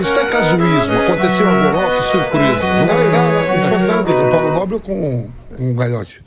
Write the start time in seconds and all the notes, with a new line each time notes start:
0.00 A#3 C#4 A#4 F#5
0.29 B3 D#4
0.58 C#4 E4 G#4 E5
0.87 G#4 B4 D#5
1.16 F#3 F#4 E5
1.44 A#4
1.73 B3 B4 D#5
2.04 A#3
2.30 G#3 E4 E5
2.59 F#3 F#4 D#5
2.87 E3 G#4 C#5
3.47 F#3 F#4
3.79 A#4
3.89 E4
4.04 B2 D#4 F#4 B4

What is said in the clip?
Isso não é casuísmo. Aconteceu agora, que surpresa. Não, é, não, isso foi assinado o quê? Com o Paulo Nobre ou com, o Galhote?